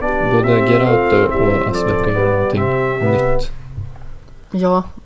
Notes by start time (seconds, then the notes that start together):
0.00 B3 D4 G4 D5
0.42 C4 E5
0.85 A3 F4 F5
1.27 G3 E4 E5
1.68 F3 A4 D5
2.12 G3 B3 G4
2.55 C3 C4 E5
3.01 B3